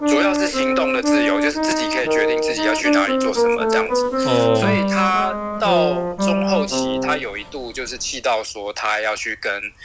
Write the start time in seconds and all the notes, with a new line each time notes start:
0.00 D4
0.52 C4
1.01 D4
1.54 D#4
2.04 D#3
2.55 D#4
2.83 D4
3.06 C4
3.34 A#3
3.58 A3
3.88 B3
4.10 C4
4.61 G3
5.13 G#3
5.63 F3
6.17 G3
6.69 C3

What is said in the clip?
主要是行动的自由，就是自己可以决定自己要去哪里做什么这样子。哦，所以他。到中后期，他有一度就是气到说，他要去跟